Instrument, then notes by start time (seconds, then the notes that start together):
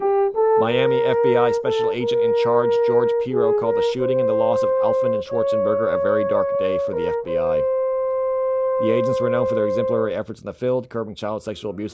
horn
0.00 G4
0.34 A4
0.67 A#4
1.64 A4
1.99 A#4
3.30 G#4
3.62 A#4
3.98 C5
5.27 C#5
6.92 A#4
7.26 C5